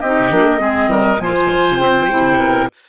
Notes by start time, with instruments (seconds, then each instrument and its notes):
0.00 bassoon C4, clarinet D#4, oboe G4, flute D#5
0.29 bassoon A#3, clarinet D4
0.58 bassoon G#3, clarinet C4, oboe G#4
0.88 bassoon G3, oboe A#4
1.19 bassoon F3, clarinet F4, oboe C5, flute G#5
1.78 bassoon C4, flute G5
2.08 bassoon C3, clarinet E4
2.39 oboe A#4